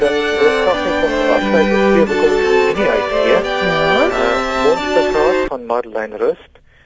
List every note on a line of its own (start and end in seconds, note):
0.00 0.36 D4
0.00 0.70 A4
0.00 1.06 D5
0.00 0.68 F#5
0.36 0.70 C4
0.71 1.04 B3
0.71 1.69 D4
0.71 2.05 G5
1.04 1.38 A3
1.04 1.39 C5
1.39 2.07 G3
1.39 2.08 B4
1.69 2.03 G4
2.05 2.41 D4
2.05 2.73 F#4
2.05 2.75 A4
2.05 2.74 A5
2.42 2.76 C4
2.73 3.09 B3
2.73 4.78 G4
2.73 3.09 B4
2.73 3.42 D5
3.09 3.42 A3
3.09 3.43 C5
3.42 4.10 B3
3.42 4.11 D5
3.42 4.09 G5
4.09 4.77 C4
4.09 4.76 E5
4.09 5.45 A5
4.76 5.11 D4
4.76 5.48 F#4
4.76 5.10 D5
5.13 5.47 D#4
5.13 5.48 C5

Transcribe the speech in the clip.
Dan wil ek graag net nog afsluit met twee boeke wat ons in Junie uitgee. Ja. Uh Monstershaat van Madeleine Rust.